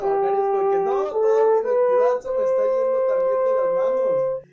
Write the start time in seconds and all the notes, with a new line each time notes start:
0.00 G4
1.12 A4
1.64 B4
2.24 C5